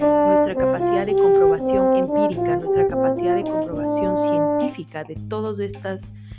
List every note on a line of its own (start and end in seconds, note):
0.00 0.52 D4
0.54 0.78 C4
0.78 1.04 F4
1.07 1.58 G4
1.58 2.07 C4
2.07 2.33 D4
2.36 2.62 F4
2.64 2.89 G4
2.89 3.16 C4
3.16 3.41 F4
3.41 3.67 D#4
3.70 4.73 D4